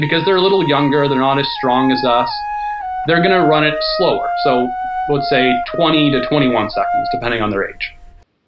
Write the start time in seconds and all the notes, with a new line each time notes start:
0.00 A#5
1.54 G#5
2.05 A#5
2.29 G#5
2.80 F#5
3.08 F5
3.59 D#5
4.11 F5
4.63 F#5
5.15 F5
5.67 D#5
6.71 F5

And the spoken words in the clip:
because they're a little younger, they're not as strong as us, they're going to run it slower. So let's say 20 to 21 seconds, depending on their age.